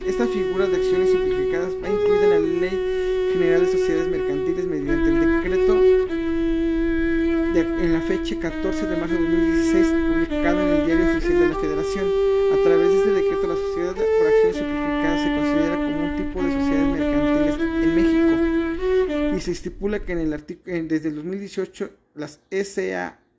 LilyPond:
\new Staff \with { instrumentName = "viola" } { \time 4/4 \tempo 4 = 99 fis'2. gis'4 | fis'1 | e'4 fis'4 e'2~ | e'2 dis'4 e'4~ |
e'4 d'4 e'8 f'8 g'4~ | g'2. a'4 | d'2. cis'4 | d'4 e'2 fis'8 d'8 | }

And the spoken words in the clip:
Esta figura de acciones simplificadas va incluida en la Ley General de Sociedades Mercantiles mediante el decreto de, en la fecha 14 de marzo de 2016, publicado en el Diario Oficial de la Federación. A través de este decreto, la sociedad por acciones simplificadas se considera como un tipo de sociedades mercantiles en México y se estipula que en el desde el 2018 las SAS